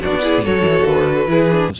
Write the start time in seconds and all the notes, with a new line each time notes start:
0.00 B3 D4 F#4 D5
0.22 E4 G#4
0.42 F#3 F#4 A4 C#5
0.61 E3
0.84 D3 B4
1.26 E3 E4 G#4
1.51 D4